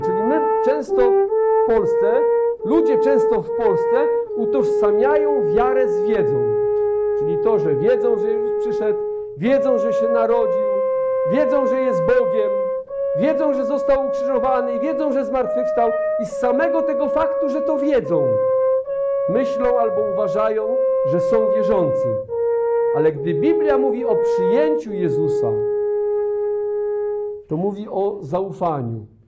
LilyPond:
\new Staff \with { instrumentName = "horn" } { \time 4/4 \tempo 4 = 70 a'4 g'8 a'8 ais'4 a'4 | ais'4 gis'2.~ | gis'2. cis''4 | c''2. cis''4~ |
cis''2 dis''4 cis''4~ | cis''4 c''4 cis''2 | c''2 ais'4 gis'4 | ais'4 gis'2. | }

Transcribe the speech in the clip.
Czyli my często w Polsce, ludzie często w Polsce utożsamiają wiarę z wiedzą. Czyli to, że wiedzą, że Jezus przyszedł, wiedzą, że się narodził, wiedzą, że jest Bogiem, wiedzą, że został ukrzyżowany wiedzą, że zmartwychwstał i z samego tego faktu, że to wiedzą, myślą albo uważają, że są wierzący. Ale gdy Biblia mówi o przyjęciu Jezusa, to mówi o zaufaniu,